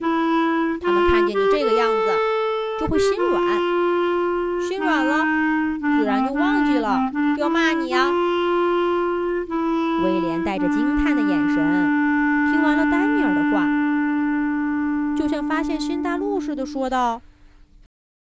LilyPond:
\new Staff \with { instrumentName = "clarinet" } { \time 4/4 \tempo 4 = 114 e'4. f'4 g'8 a'4~ | a'4. g'8 f'2~ | f'4 dis'2 d'8 c'8 | d'4 c'8 d'8 e'4 f'4~ |
f'2 e'2 | d'1~ | d'1~ | d'1 | }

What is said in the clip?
他们看见你这个样子，就会心软。”心软了，自然就忘记了要骂你呀。威廉带着惊叹的眼神听完了丹尼尔的话，就像发现新大陆似的说道